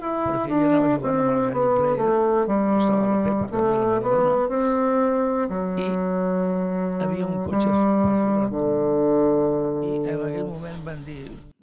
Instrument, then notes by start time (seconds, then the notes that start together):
bassoon
0.00 E4
0.48 D4
1.02 C4
1.52 B3
1.96 A3
2.46 G3
3.51 A3
4.02 B3
4.49 C4
5.49 F#3
7.50 G3
8.49 D3